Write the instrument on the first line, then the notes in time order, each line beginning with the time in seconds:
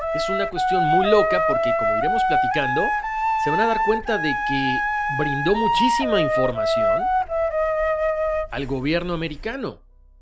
flute
0.00 E5
0.54 F#5
1.04 D#5
1.52 E5
2.00 F#5
2.51 G#5
3.01 A5
4.05 G#5
5.53 A#5
6.01 D#5
6.54 E5
6.99 F#5
7.28 E5
7.50 D#5